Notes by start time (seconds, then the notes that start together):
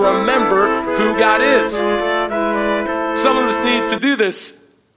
0.00 A3 C4 E4 A4
0.28 B3 D4
0.54 C4 E4 A4
0.85 B3 G#4 B4
1.12 A3 A4 C5
1.70 G#3 F4 G#4 D5
2.00 A3 A4
2.28 G#3 E4 B4 E5
2.54 D5
2.84 A3 A4 C5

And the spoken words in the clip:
remember who God is. Some of us need to do this.